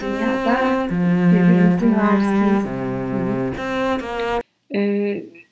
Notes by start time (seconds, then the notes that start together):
0.00 C4
0.89 F3
1.80 G3
2.64 C3
3.57 C4
3.99 A#3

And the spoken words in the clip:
dünyada birbirimizin varisiyiz. Hı hı. Ee,